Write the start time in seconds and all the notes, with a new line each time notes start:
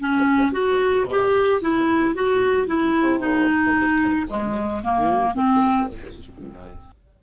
0.00 C#4
0.52 F#4
1.10 G4
1.61 E4
2.14 F#4
2.67 E4
3.19 D#4
4.29 G#3
4.83 A#3
5.34 C4